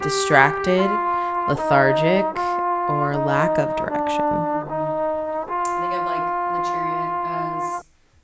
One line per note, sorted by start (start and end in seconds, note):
0.00 0.78 G4
0.78 1.55 F4
1.57 2.34 D#4
2.34 3.12 F4
3.12 3.88 D#4
3.88 4.66 D4
4.69 5.47 D#4
5.48 7.82 F4